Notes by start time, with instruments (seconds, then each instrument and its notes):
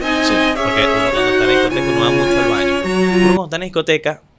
0.00 cello C4, viola D#4, violin D#5 G#5
0.54 cello C#4, viola G#4, violin C#5 E5
1.11 cello D#4, viola F#4, violin F#5
1.42 violin C5
1.69 cello C#3, viola F4, violin C#5 G#5
2.28 cello C#4
2.83 cello F#3, viola F#4, violin A#5
3.10 viola F4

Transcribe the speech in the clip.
Sí. porque uno cuando está en la discoteca, uno va mucho al baño. Uno cuando está en la discoteca,